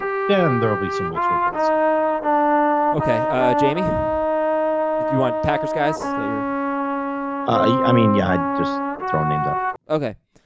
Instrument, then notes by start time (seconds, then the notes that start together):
trombone
0.00 G4
1.15 F4
1.53 D#4
2.22 D4
2.99 D#4
3.37 D4
3.75 D#4
6.02 C#4
7.50 C4
8.24 C#4
8.99 F#4